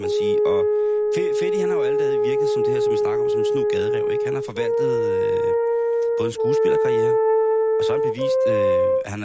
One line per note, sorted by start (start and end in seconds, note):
0.00 4.55 G#4
4.55 6.35 A#4
6.35 8.17 A4
8.17 9.06 C5